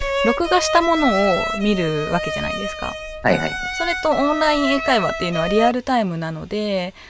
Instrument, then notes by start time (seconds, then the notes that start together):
violin
0.00 C#5
0.44 D#5
0.81 E5
1.60 D#5
3.28 F#5
4.11 E5
5.32 D#5